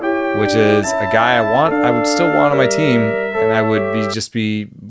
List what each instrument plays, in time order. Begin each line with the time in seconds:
0.00 tuba E4, trombone G4, horn C#5, trumpet G5
0.42 tuba D4, horn D5
0.62 tuba E4
0.82 tuba C#4, trombone E4, horn E5, trumpet A5
1.64 tuba D4, trombone A4, horn D5
1.70 trumpet F5
2.49 tuba G3, trombone A#4, trumpet E5
3.32 tuba A3, trombone A4, horn C#5
3.74 trombone G4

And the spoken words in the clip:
which is a guy I want. I would still want on my team, and I would be just be